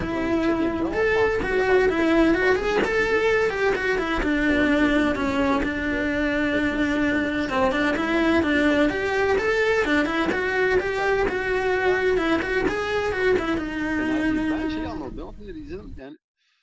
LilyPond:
\new Staff \with { instrumentName = "cello" } { \time 4/4 \tempo 4 = 128 e'2 a'4 fis'4 | e'4 fis'8 gis'8 a'4. g'8 | fis'8 e'8 d'2 cis'4 | d'1 |
c'8 d'8 e'4 d'4 g'4 | a'4 d'8 e'8 fis'4 g'4 | fis'2 e'8 fis'8 gis'4 | fis'8 e'8 dis'2. | }